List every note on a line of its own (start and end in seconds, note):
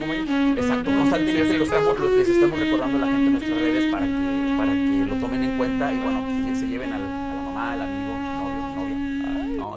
0.00 0.27 D#4
0.27 0.55 C#4
0.57 0.85 B3
0.85 1.13 C#4
1.13 1.68 D#4
1.68 1.96 G#4
1.98 2.25 F#4
2.25 2.52 F4
2.52 2.81 D#4
2.82 3.39 C#4
3.41 3.96 D#4
3.96 5.08 C#4
5.08 6.78 C4
6.82 9.64 C#4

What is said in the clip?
como ayer. Exacto, Muy constantemente bien, sí, sí, lo estamos- lo- les estamos recordando a la gente en nuestras redes para que, para que lo tomen en cuenta y bueno, pues, se lleven al- a la mamá, al amigo, novio, novia. No,